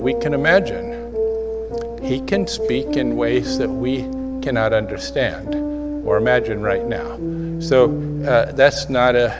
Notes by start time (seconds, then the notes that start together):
0.00 A#3
1.12 A3
1.70 A#3
2.00 C4
2.32 A#3
2.57 A3
2.85 D4
3.44 C4
4.58 C#4
5.45 D4
6.03 A3
6.63 A#3
7.17 E3
7.78 D3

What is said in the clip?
we can imagine. He can speak in ways that we cannot understand or imagine right now. So uh, that's not an